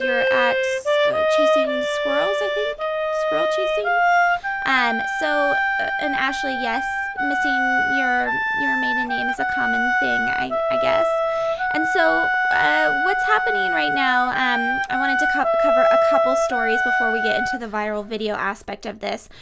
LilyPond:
\new Staff \with { instrumentName = "clarinet" } { \time 4/4 \tempo 4 = 109 c''4. d''8 dis''4 d''4~ | d''4 dis''2 f''4 | g''1~ | g''4 fis''2 a''4~ |
a''8 g''8 fis''2 e''4~ | e''4 fis''2.~ | fis''2 g''4 fis''4 | e''2 fis''2 | }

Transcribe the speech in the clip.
You're at uh, Chasing Squirrels, I think. Squirrel Chasing. Um, so, uh, and Ashley, yes, missing your your maiden name is a common thing, I, I guess. And so, uh, what's happening right now? Um, I wanted to co- cover a couple stories before we get into the viral video aspect of this.